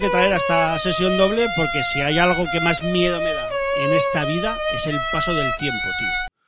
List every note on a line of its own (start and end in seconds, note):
0.00 0.33 B4
0.34 0.68 C#5
0.68 1.38 D#5
1.38 2.07 F5
2.09 2.44 F#5
2.45 2.79 F5
2.80 3.50 D#5
3.50 4.20 C#5
4.20 4.89 D#5
4.89 5.58 E5
5.58 6.28 F#5